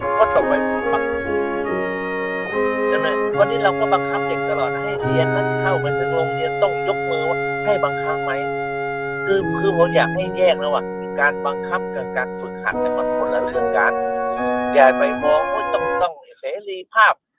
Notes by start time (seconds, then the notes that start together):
0.00 C#4 F4 G#4 C#5
0.40 C4 D#4
0.82 A#3 C#4
1.23 G#3 F4
1.64 F#3 A#4 D#5
2.51 G#3 C4 G#4
3.31 C#3 C#4 F5
4.99 C3 D#4 F#5
5.81 C#3 C#4 F5
9.39 E3 G#5
10.19 F#3 A#4 F#5
12.72 B3 D#4 B4
13.53 A#3 F#4 C#5
14.35 B3 D#5 G#5
15.20 C#4 F4 C#5
15.64 B4